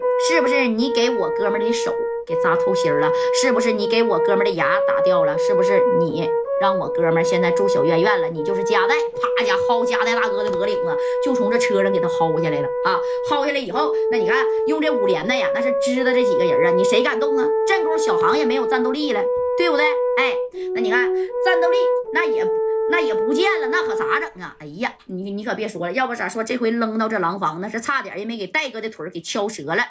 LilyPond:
\new Staff \with { instrumentName = "horn" } { \time 4/4 \tempo 4 = 79 b'4 ais'2 b'4~ | b'4 ais'4 cis''4 b'4 | ais'8 cis''8 b'2 ais'4 | b'1~ |
b'2 a'4. b'8 | cis''4 b'4. a'4.~ | a'4 b'2 fis'4 | b'4 a'2. | }